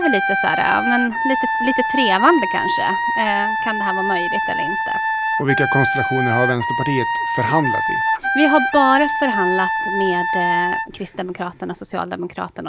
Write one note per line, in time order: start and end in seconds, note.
0.00 1.09 G5
1.11 2.17 A5
2.17 3.25 A#5
3.25 5.43 A5
5.46 6.56 G5
6.59 7.63 A#5
7.63 8.18 A5
8.23 8.71 G5
8.71 10.89 A5